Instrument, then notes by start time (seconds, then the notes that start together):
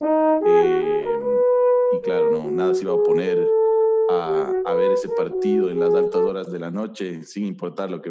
horn
0.01 D#4
0.41 G#4
0.61 F#4
0.82 G#4
1.05 A#4
1.21 B4
2.02 A#4
2.43 F#4
2.85 G#4
3.23 A4
4.25 G4
4.45 F#4
4.65 B4
5.07 A#4
5.30 F#4
5.70 G#4
6.10 A4